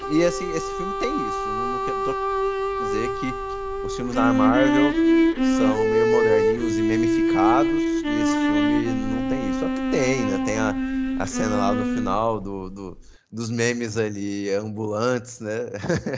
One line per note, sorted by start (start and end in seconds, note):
0.00 4.11 G4
4.13 4.53 C4
4.53 4.92 D4
4.92 5.33 E4
5.36 5.74 C4
5.74 6.56 A4
6.60 8.03 E4
8.03 8.84 D4
8.84 11.30 C4
11.33 12.15 B3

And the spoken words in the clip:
E assim, esse filme tem isso. Não, não tô dizer que os filmes da Marvel são meio moderninhos e memificados, e esse filme não tem isso. Até tem, né? Tem a, a cena lá no final do, do dos memes ali ambulantes, né?